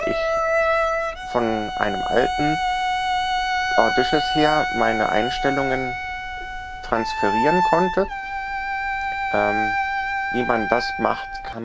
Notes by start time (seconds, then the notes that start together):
0.00 E5
1.14 F#5
6.94 A5
8.08 G5